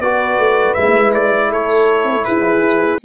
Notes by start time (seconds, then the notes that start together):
0.00 B3 F#4 B4 D5
0.38 A3
0.74 G#3 E4 E5
1.14 D5
1.49 A3 A4 C#5
2.24 E4 G#4 B4